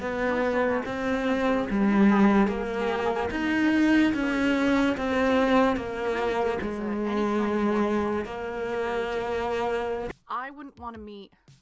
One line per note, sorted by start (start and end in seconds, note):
0.00 0.82 B3
0.85 1.67 C4
1.70 2.47 G3
2.47 3.29 A#3
3.31 4.13 D#4
4.14 4.96 C#4
4.97 5.76 C4
5.76 6.58 A#3
6.61 8.25 G#3
8.25 10.09 A#3